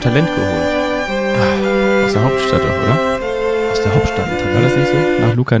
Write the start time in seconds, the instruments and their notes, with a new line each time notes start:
0.00 cello B3, viola D4, violin D5 G5
1.06 cello G3, viola G4, violin C5
1.57 violin B4 F5
2.13 cello C4, violin C5 E5
3.19 cello A3, viola A4, violin F5
4.27 cello D4, viola F4, violin B4